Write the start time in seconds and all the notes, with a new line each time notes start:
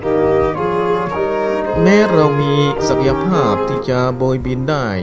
0.00 D#3 A#3 G4 D#5
0.54 F3 F4 G#4 C#5
1.09 G3 D#4 A#4
1.65 G#3 G#4 C5
2.18 C#3 F4 A#4
2.77 D#3 D#4 G4
3.06 C#4
3.29 G#3 C4 G#4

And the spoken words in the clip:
แม้เรามีศักยภาพที่จะโบยบินได้